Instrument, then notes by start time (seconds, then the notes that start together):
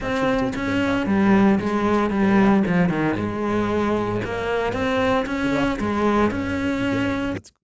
cello
0.00 C4
0.55 C#4
1.06 G3
1.59 G#3
2.10 G3
2.66 F3
2.89 D#3
3.15 G#3
4.24 A#3
4.72 C4
5.25 C#4
5.79 G#3
6.30 C#4